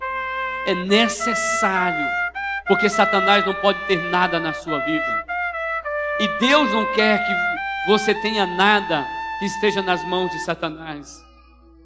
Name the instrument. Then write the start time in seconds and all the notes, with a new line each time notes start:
trumpet
0.01 C5
0.88 D5
1.19 E5
1.74 F5
2.34 G5
2.65 F5
2.91 E5
3.48 D5
4.67 E5
5.27 F5
5.53 E5
5.84 D5
6.41 C5
6.98 F5
7.56 G5
8.14 A5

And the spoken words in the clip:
É necessário, porque Satanás não pode ter nada na sua vida. E Deus não quer que você tenha nada que esteja nas mãos de Satanás.